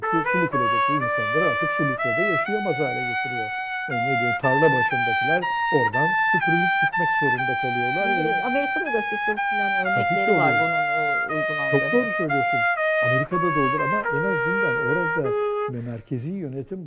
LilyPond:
\new Staff \with { instrumentName = "trumpet" } { \time 4/4 \tempo 4 = 122 a'8 b'8 cis''4 d''2 | e''4 fis''2. | f''4 a''4 g''4 ais''4 | a''4 g''4 a''4 g''4~ |
g''2 gis''4 g''4 | f''2. dis''4~ | dis''4 f''4 dis''4 cis''4 | c''8 ais'2~ ais'8 gis'4 | }